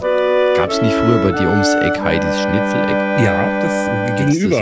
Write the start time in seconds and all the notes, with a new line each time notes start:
0.00 B3 F#4 B4 D5
0.66 C#4 E4 A4 E5
1.31 D4 F#5
1.97 G3 B4 G5